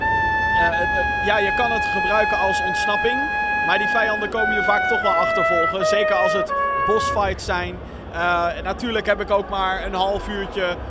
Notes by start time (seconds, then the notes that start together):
0.00 A5
0.71 G#5
4.35 F#5
5.02 E5
5.79 D#5
6.48 C#5